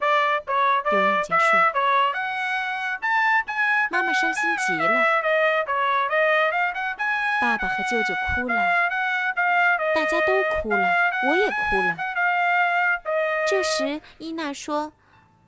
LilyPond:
\new Staff \with { instrumentName = "trumpet" } { \time 4/4 \tempo 4 = 138 d''4 cis''4 d''4 e''4 | cis''4 fis''2 a''4 | gis''4 fis''4 gis''8 fis''8 e''4 | dis''4 cis''4 dis''4 f''8 fis''8 |
gis''4. fis''2 f''8~ | f''8 fis''4 f''4 dis''4.~ | dis''8 f''4 fis''4 gis''4 fis''8 | f''2 dis''2 | }